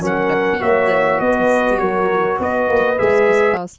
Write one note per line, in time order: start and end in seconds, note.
0.00 0.60 F#3
0.00 0.59 C#4
0.00 0.61 A#4
0.00 0.61 F#5
0.59 1.20 A#3
0.59 2.97 F#4
0.59 1.20 C#5
0.59 1.20 E5
1.20 1.78 B3
1.20 1.80 B4
1.20 1.78 D#5
1.78 2.38 F#3
1.78 2.39 A#4
1.78 2.37 C#5
2.38 2.68 B3
2.38 3.57 B4
2.38 2.98 D#5
2.68 2.98 A#3
2.98 3.57 G#3
2.98 3.57 G#4
2.98 3.57 E5